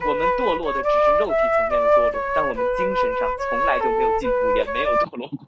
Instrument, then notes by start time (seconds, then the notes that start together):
flute
0.00 B4
0.64 C#5
0.83 D5
1.28 E5
1.70 D5
2.12 C#5
2.55 B4
3.38 C#5
3.80 A4
4.22 B4
4.65 C#5
4.84 D5